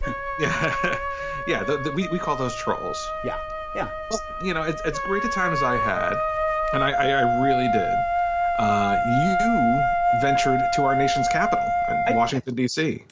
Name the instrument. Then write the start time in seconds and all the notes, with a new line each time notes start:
flute
0.01 C#5
1.98 D#5
4.92 C#5
5.92 D#5
6.91 F5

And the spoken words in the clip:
Yeah, yeah. The, the, we we call those trolls. yeah, yeah. Well, you know, it's, as great a time as I had, and I, I, I really did. Uh, you ventured to our nation's capital, I- Washington D.C.